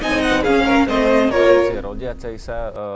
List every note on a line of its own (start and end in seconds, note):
0.00 0.46 C4
0.00 0.45 D#4
0.00 0.42 D#5
0.00 0.21 G#5
0.21 0.42 F#5
0.42 0.87 C#4
0.42 0.64 G#4
0.42 0.87 F5
0.65 0.86 A#4
0.87 1.28 A3
0.87 1.31 C4
0.87 1.31 C5
0.87 1.30 D#5
1.28 1.72 A#3
1.28 1.76 F4
1.28 1.74 A#4
1.28 1.74 C#5